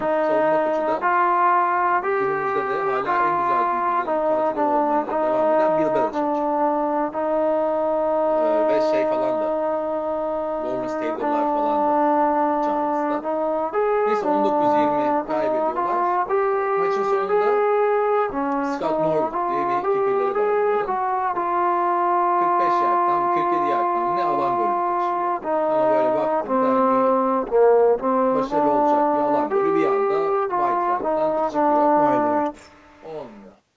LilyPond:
\new Staff \with { instrumentName = "trombone" } { \time 4/4 \tempo 4 = 59 dis'4 f'4 g'4 f'4 | dis'8 d'8 dis'4 d'4 dis'4~ | dis'2. d'4~ | d'4 dis'8 gis'8 d'4 dis'8 f'8 |
g'4 gis'4 cis'8 dis'8 f'8 g'8 | gis'8 fis'8 f'2.~ | f'4 dis'4 c'4 ais8 c'8 | d'4 g'4 f'8 dis'8 d'4 | }